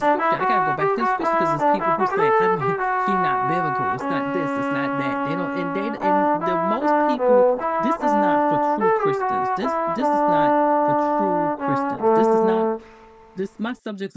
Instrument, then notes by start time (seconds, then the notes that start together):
trombone
0.00 D4
0.18 E4
0.39 F#4
0.78 G4
0.99 F#4
1.22 E4
1.59 D4
1.80 E4
1.99 F#4
2.11 G4
2.18 A4
2.60 G4
2.79 F#4
4.00 C#4
6.01 D4
6.40 E4
6.80 D4
7.17 B3
7.59 E4
8.01 D4
8.80 A4
9.00 G4
9.20 F#4
9.63 E4
9.99 D4
11.58 C#4
11.99 A3